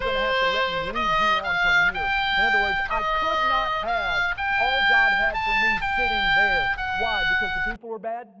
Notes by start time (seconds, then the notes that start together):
0.00 C5
0.94 D#5
1.43 F5
1.94 G5
2.89 D#5
3.86 F5
4.37 G5
5.33 A5
5.81 G5
6.77 F#5